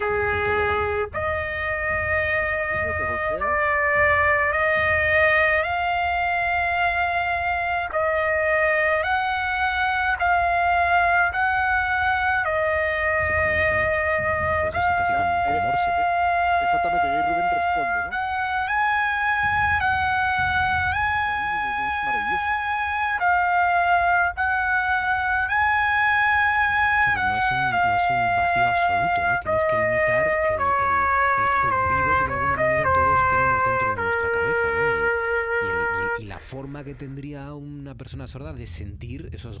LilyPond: \new Staff \with { instrumentName = "trumpet" } { \time 4/4 \tempo 4 = 53 gis'4 dis''2 d''4 | dis''4 f''2 dis''4 | fis''4 f''4 fis''4 dis''4~ | dis''4 f''2. |
fis''8 gis''4 fis''4 gis''4.~ | gis''8 f''4 fis''4 gis''4. | fis''8 f''4. dis''4 cis''4 | c''8 cis''16 dis''16 c''4 ais'2 | }